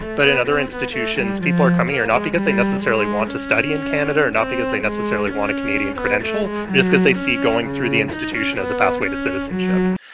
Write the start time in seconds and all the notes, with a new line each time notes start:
0.00 A3
0.22 B3
0.47 C4
0.71 B3
0.92 A3
1.18 G3
1.40 F3
1.89 A#3
2.10 G#3
2.35 G3
2.80 G#3
3.27 C#4
4.36 C4
4.80 G#3
5.29 C#4
5.96 B3
6.22 A3
6.44 G#3
6.68 F#3
7.14 C#4
7.61 C#3
8.12 D#4
8.34 C#4
8.56 B3
9.02 C#4
9.50 F#3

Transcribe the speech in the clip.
But in other institutions people are coming here not because they necessarily want to study in Canada or not because they necessarily want a Canadian credential just because they see going through the institution as a pathway to citizenship.